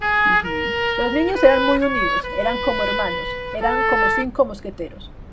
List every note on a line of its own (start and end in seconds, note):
0.01 0.43 G#4
0.43 1.32 A#4
1.34 1.79 B4
1.80 2.23 C#5
2.23 3.57 B4
3.60 4.25 A4